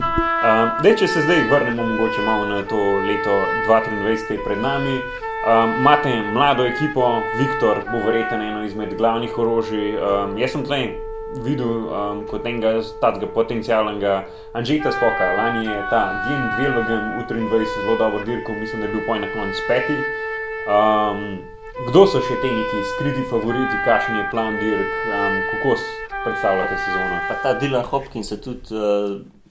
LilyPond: \new Staff \with { instrumentName = "oboe" } { \time 4/4 \tempo 4 = 69 e'4 a'4 b'4 a'4~ | a'4 b'4 a'4. gis'8 | a'4 fis'4 a'2~ | a'1~ |
a'4 g'4 fis'2 | b'4 a'2.~ | a'4 b'2 g'4 | a'2 g'2 | }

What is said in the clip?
Uh, dej, če se zdaj vrnemo mogoče malo na to leto 2023, ki je pred nami. Um, imate mlado ekipo, Viktor bo verjetno eno izmed glavnih orožij. Um, jaz sem tleh videl um, kot enega takega potencialnega Anžeta skoka. Lani je ta Gen Dvelvegen v 23 zelo dobro dirkal, mislim, da je bil poj na koncu peti. Um, kdo so še te neki skriti favoriti, kakšen je plan dirk, um, kako predstavljate sezono? Pa ta Dylan Hopkins se tudi uh,